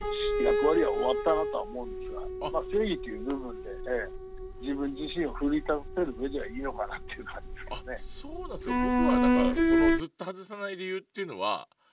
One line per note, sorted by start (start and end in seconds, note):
0.01 1.74 G#4
1.74 8.67 F#4
8.67 9.54 B3
9.56 10.00 E4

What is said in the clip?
役割は終わったなとは思うんですが、あ。まあ、正義という部分で、ええ自分自身を奮い立たせる上ではいいのかなっていう感じあですね。そうなんですよ。僕はなんかこのずっと外さない理由っていうのは